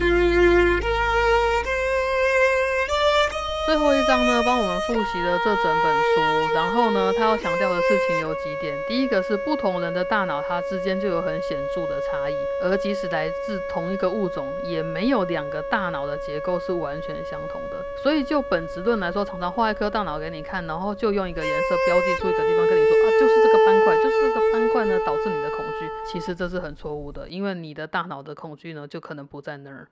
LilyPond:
\new Staff \with { instrumentName = "violin" } { \time 4/4 \tempo 4 = 73 f'4 ais'4 c''4. d''8 | dis''2 ais'2~ | ais'4 c''4 cis''2~ | cis''1~ |
cis''1~ | cis''1~ | cis''2 c''4 a'4~ | a'1 | }